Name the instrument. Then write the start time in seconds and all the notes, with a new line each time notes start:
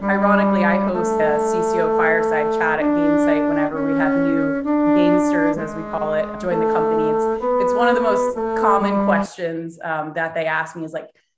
bassoon
0.00 G3
0.93 A3
2.78 D4
3.73 C#4
4.64 D4
5.56 G#3
6.49 A3
7.39 B3
8.35 A3
8.79 G3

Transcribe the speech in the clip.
Ironically, I host a CCO fireside chat at Gainsight whenever we have new Gainsters, as we call it, join the company. It's it's one of the most common questions um, that they ask me is like,